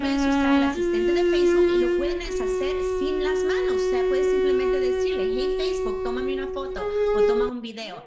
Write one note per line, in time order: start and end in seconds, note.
0.00 0.74 C#4
0.74 2.24 F4
2.26 6.76 F#4
6.77 7.49 G#4